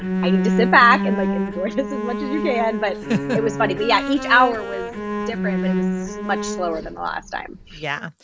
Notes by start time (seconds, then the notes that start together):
0.00 F#3
0.77 G3
1.52 G#3
3.02 C#3
3.78 C#4
4.16 C4
4.55 A#3
4.94 G#3
5.32 F#3
6.06 G#3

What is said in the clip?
I need to sit back and like enjoy this as much as you can. But it was funny. But yeah, each hour was different, but it was much slower than the last time. Yeah.